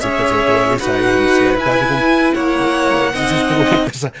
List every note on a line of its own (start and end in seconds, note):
0.00 0.79 C#4
0.00 0.78 G#4
0.00 0.79 C#5
0.00 0.78 E5
0.79 1.55 D#4
0.79 1.56 F#4
0.79 2.34 B4
0.79 1.57 F#5
1.55 2.32 E4
1.55 3.12 E4
1.55 2.34 G#5
2.34 3.13 A#3
2.34 3.12 C#5
2.34 3.87 F#5
3.13 3.87 C4
3.13 3.87 D#4
3.13 3.87 D#5